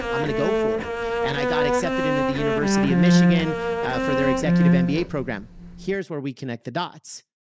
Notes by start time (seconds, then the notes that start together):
0.00 A#3
0.27 A3
0.83 A#3
1.34 B3
1.83 C4
2.37 A3
2.61 G3
2.88 F3
3.40 A#3
3.90 C4
4.44 F3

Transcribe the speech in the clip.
I'm going to go for it. And I got accepted into the University of Michigan uh, for their executive MBA program. Here's where we connect the dots.